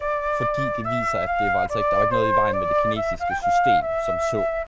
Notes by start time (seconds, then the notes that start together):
0.00 D5
0.84 E5
1.26 F5
1.69 D5
2.10 C5
2.53 D5
2.95 E5
3.19 F5
3.29 G5
3.41 F5
3.81 E5